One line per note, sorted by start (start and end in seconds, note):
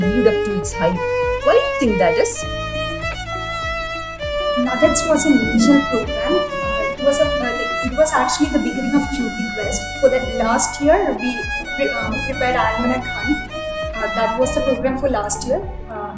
0.00 0.68 G#4
0.71 0.95 A#4
0.95 1.40 B4
1.40 1.86 C#5
1.86 2.32 A#4
2.35 3.01 D#5
3.01 3.13 E5
3.14 3.25 F#5
3.25 4.18 E5
4.19 4.65 D5
4.65 5.12 E5
5.14 5.58 F#5
5.58 6.05 E5
6.07 6.49 D5
6.49 6.95 C#5
6.98 7.43 D5
7.43 7.89 E5
7.92 11.17 F#5
11.18 11.64 G#5
11.64 12.10 F#5
12.11 12.32 G#5
12.32 12.55 F#5
12.57 13.01 E5
13.01 13.47 F#5
13.49 13.93 D#5
13.93 14.39 E5
14.41 14.88 D#5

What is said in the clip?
lived up to its hype. Why do you think that is? nuggets was an initial program uh, it was a uh, like it was actually the beginning of Jubilee Quest. For the last year, we pre- uh, prepared Almanac Hunt. Uh, that was the program for last year. Uh,